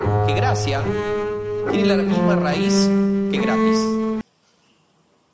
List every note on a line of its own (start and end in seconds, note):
0.02 0.83 G#2
0.83 1.68 G#3
1.70 2.10 G3
2.10 2.52 F3
2.53 3.38 G3
3.39 4.21 A3